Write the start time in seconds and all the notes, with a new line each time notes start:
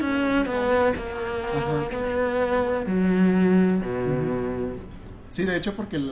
0.00 C#4
0.45 B3
0.96 A#3
1.90 B3
2.86 F#3
3.81 B2